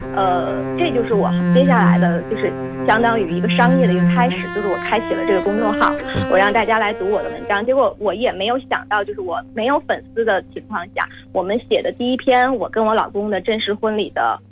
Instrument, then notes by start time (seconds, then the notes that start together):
cello
0.00 C3
1.12 F3
2.19 C3
3.29 F3
4.37 F4
4.93 E4
5.45 D4
6.01 C4
6.58 A#3
7.64 C4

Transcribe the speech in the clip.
呃，这就是我接下来的就是相当于一个商业的一个开始，就是我开启了这个公众号，我让大家来读我的文章。结果我也没有想到，就是我没有粉丝的情况下，我们写的第一篇我跟我老公的真实婚礼的